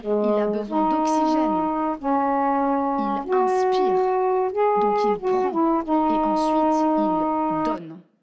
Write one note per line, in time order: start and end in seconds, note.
0.00 0.65 G#3
0.67 1.96 D#4
1.98 3.24 C#4
3.24 4.52 F#4
4.52 5.16 G#4
5.19 5.50 F#4
5.50 5.83 E4
5.84 7.77 D#4